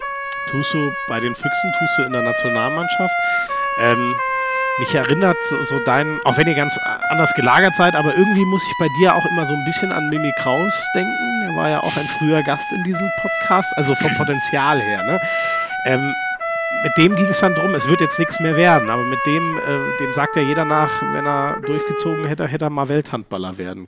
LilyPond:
\new Staff \with { instrumentName = "trumpet" } { \time 4/4 \tempo 4 = 86 cis''2 f''4 dis''4 | f''4 cis''4 c''4 ais'4~ | ais'4 fis''4 f''8 fis''8 gis''4 | b''4 gis''8 fis''4 e''4 fis''8~ |
fis''8 gis''2 e''4 fis''8~ | fis''8 gis''4 e''4 fis''4 e''8~ | e''8 d''4 cis''8 d''16 e''16 d''8 cis''4 | b'4 a'2 gis'4 | }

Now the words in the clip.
Tust du bei den Füchsen, tust du in der Nationalmannschaft. Ähm, mich erinnert so, so dein, auch wenn ihr ganz anders gelagert seid, aber irgendwie muss ich bei dir auch immer so ein bisschen an Mimi Kraus denken. Der war ja auch ein früher Gast in diesem Podcast, also vom Potenzial her. Ne? Ähm, mit dem ging es dann drum, es wird jetzt nichts mehr werden, aber mit dem, äh, dem sagt ja jeder nach, wenn er durchgezogen hätte, hätte er mal Welthandballer werden